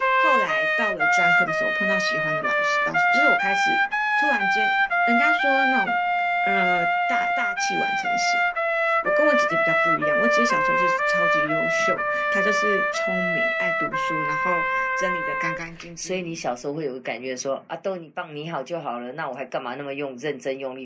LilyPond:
\new Staff \with { instrumentName = "trumpet" } { \time 4/4 \tempo 4 = 123 c''4 dis''4 f''4 dis''4~ | dis''4 d''4 f''4 g''4 | gis''4 g''4 f''4 g''4 | f''2.~ f''8 g''8~ |
g''8 f''4 e''4 d''4 e''8~ | e''8 d''4 c''4 d''4 e''8~ | e''8 d''2 e''4.~ | e''8 c''2.~ c''8 | }